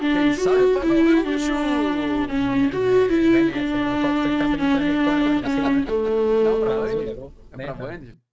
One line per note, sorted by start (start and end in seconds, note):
0.00 0.37 D4
0.37 0.79 F#4
0.82 1.24 E4
1.24 2.28 D4
2.28 2.70 C#4
2.72 3.09 F#4
3.09 3.51 E4
3.54 4.58 D4
4.58 4.79 C#4
4.79 5.42 D4
5.43 5.85 C#4
5.88 7.14 A3